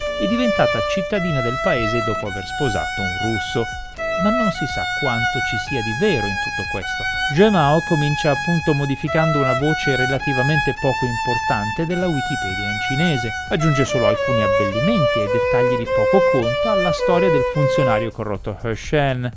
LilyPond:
\new Staff \with { instrumentName = "violin" } { \time 4/4 \tempo 4 = 106 d''2 e''2 | fis''2. e''4 | fis''2 gis''2 | fis''4 gis''2. |
e''4 fis''4 gis''4 a''4~ | a''4 fis''2. | e''8 d''8 cis''4 d''4 b'4 | c''4 d''4 b'4 c''4 | }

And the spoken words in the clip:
e diventata cittadina del paese dopo aver sposato un russo ma non si sa quanto ci sia di vero in tutto questo. Zhe Mao comincia appunto modificando una voce relativamente poco importante della Wikipedia in cinese, aggiunge solo alcuni abbellimenti e dettagli di poco conto alla storia del funzionario corrotto He Shen